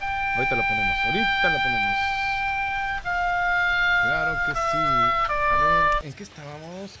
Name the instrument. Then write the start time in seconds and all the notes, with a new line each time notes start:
oboe
0.00 G5
3.04 F5
4.54 E5
5.28 D5